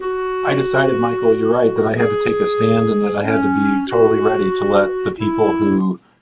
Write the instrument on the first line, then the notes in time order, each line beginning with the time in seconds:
clarinet
0.00 F#4
1.94 G#4
3.23 C#4
3.87 F#4
5.16 E4